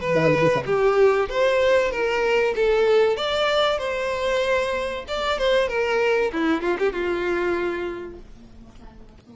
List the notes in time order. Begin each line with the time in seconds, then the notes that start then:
0.00 B4
0.65 G4
1.29 C5
1.91 A#4
2.55 A4
3.16 D5
3.78 C5
5.07 D5
5.38 C5
5.68 A#4
6.32 E4
6.61 F4
6.78 G4
6.92 F4